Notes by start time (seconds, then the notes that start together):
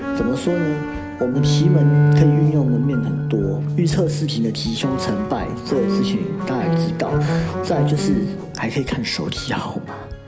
0.00 C#4
0.44 D4
1.33 D3
4.81 F#3
5.73 G3
6.39 F#3
6.61 E3
7.09 D3
7.25 E3
7.51 F#3
7.73 D3
7.96 G3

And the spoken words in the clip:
怎么说呢？我们奇门可以运用门面很多，预测事情的吉凶成败，这个事情大家也知道。再就是还可以看手机号码，